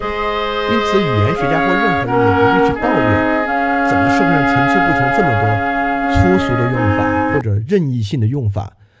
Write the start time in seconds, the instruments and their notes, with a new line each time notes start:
0.00 bassoon G#3, clarinet G#4, oboe C5, flute D#5
1.35 bassoon C#4, oboe C#5, flute F5
2.04 bassoon A#3, clarinet C#4, oboe A#4, flute F#5
2.74 bassoon C4, clarinet D#4, oboe G#4, flute D#5
3.43 clarinet C#4, bassoon C#4, flute F5
4.82 bassoon C#3
6.02 bassoon C#4
6.38 flute D#5
6.71 bassoon C4, clarinet D#4, flute G#5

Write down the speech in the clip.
因此，语言学家或任何人也不必去抱怨，怎么社会上层出不穷这么多粗俗的用法或者任意性的用法，